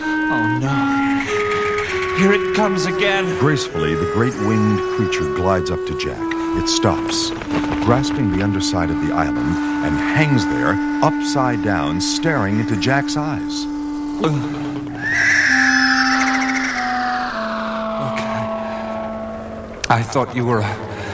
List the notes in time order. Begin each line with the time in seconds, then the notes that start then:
0.00 D#4
0.62 C#4
1.24 G#4
1.87 F#4
3.70 G#4
4.35 F#4
6.15 E4
7.44 D4
15.46 C4
16.70 B3
17.31 A3